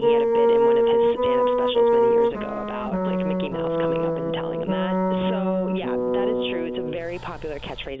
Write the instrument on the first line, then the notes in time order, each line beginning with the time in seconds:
bassoon
0.00 A#3
1.14 B3
1.73 A#3
2.33 G#3
2.90 F#3
3.50 E3
4.65 F#3
5.80 B2